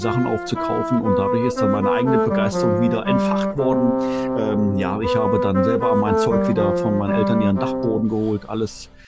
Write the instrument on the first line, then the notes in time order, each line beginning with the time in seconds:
bassoon
0.00 F4
0.54 E4
1.02 B3
1.55 C4
1.80 B3
2.04 A3
2.28 G3
2.51 F3
3.04 G3
3.55 C3
5.01 B3
5.53 C4
5.79 B3
6.04 A3
6.29 G3
6.54 F3
7.05 G3
7.53 C3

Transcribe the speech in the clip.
Sachen aufzukaufen und dadurch ist dann meine eigene Begeisterung wieder entfacht worden. Ähm, ja, ich habe dann selber mein Zeug wieder von meinen Eltern ihren Dachboden geholt, alles